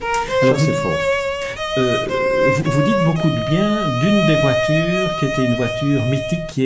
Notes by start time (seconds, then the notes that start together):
0.00 A#4
0.28 C5
0.54 C#5
1.55 D#5
2.08 C5
2.64 C#5
3.15 D#5